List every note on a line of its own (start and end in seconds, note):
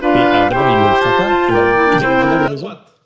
0.00 0.51 D4
0.00 0.50 F4
0.00 0.51 B4
0.00 0.50 F5
0.50 1.00 E4
0.50 1.25 G4
0.50 1.52 C5
0.50 1.00 G5
1.00 1.50 F4
1.00 1.49 A5
1.25 1.74 F4
1.49 2.01 A#3
1.49 2.01 D5
1.49 2.48 G5
1.74 1.87 E4
1.87 2.00 D4
2.01 2.48 C4
2.01 2.48 E4
2.01 2.25 C5
2.25 2.48 A#4